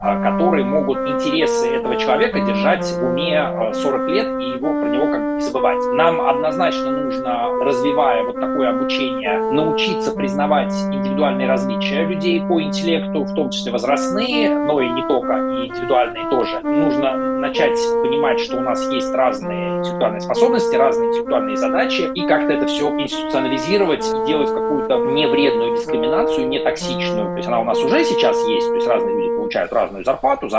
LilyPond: \new Staff \with { instrumentName = "bassoon" } { \time 4/4 \tempo 4 = 65 g4 c'8 ais8 a8 g8 f4 | c'4 d'4 b4 c'4 | b4 c'4 a4 g4~ | g2. c'8 d'8 |
e'8 c'8 f'8 e'8 d'8 c'8 ais4 | c'4 f4 ais4 c'4 | d'4 dis'4 a4 ais4 | dis4 f4 ais2 | }